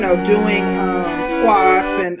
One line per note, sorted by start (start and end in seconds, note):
0.00 1.04 F#3
0.00 1.03 C#4
0.00 1.04 A#4
0.00 2.03 F#5
1.03 1.30 B3
1.03 1.28 D4
1.03 1.53 B4
1.28 1.55 C#4
1.28 1.53 E4
1.53 2.03 D4
1.53 1.80 F#4
1.53 1.78 A4
1.79 2.03 G4
1.79 2.03 B4